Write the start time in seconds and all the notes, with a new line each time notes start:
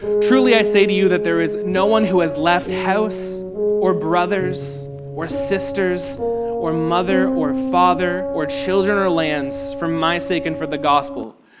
0.01 G#3
1.74 C#4
2.65 F#3
3.53 G#3
4.40 C#3
5.29 C#4
6.18 A#3
7.07 C4
7.92 C#4